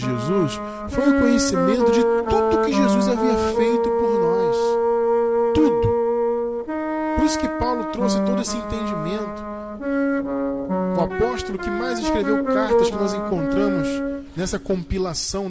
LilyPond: \new Staff \with { instrumentName = "bassoon" } { \time 4/4 \tempo 4 = 135 gis2 cis'4. c'8 | ais4 a4 g4 a4 | ais1~ | ais2. dis'4~ |
dis'2 g4 gis4~ | gis2 cis'4 cis4 | fis4 fis'4 f'4 dis'8 cis'8 | c'8 ais8 gis4 cis'2 | }